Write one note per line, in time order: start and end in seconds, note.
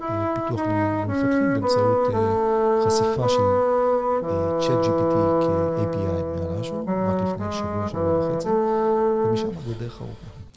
0.00 0.53 E4
0.56 1.07 D#4
1.07 1.59 C#4
1.61 2.11 B3
2.11 3.16 A3
3.20 4.21 B3
4.21 6.84 E3
6.85 7.38 F#3
7.38 7.90 G#3
7.92 8.43 E3
8.43 9.48 A3